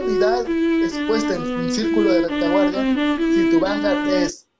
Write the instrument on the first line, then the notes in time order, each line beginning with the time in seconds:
viola
0.00 F#4
0.46 E4
0.91 D4
1.35 B3
1.82 E4
2.28 D4
2.73 C4
2.95 D4
3.17 E4
3.65 D4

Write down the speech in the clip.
unidad expuesta en un círculo de retaguardia, si tu Vanguard es